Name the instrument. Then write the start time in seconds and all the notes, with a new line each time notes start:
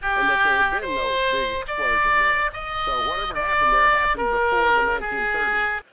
oboe
0.02 G4
0.81 C5
1.67 D5
2.53 D#5
3.34 D5
4.17 A#4
5.00 G#4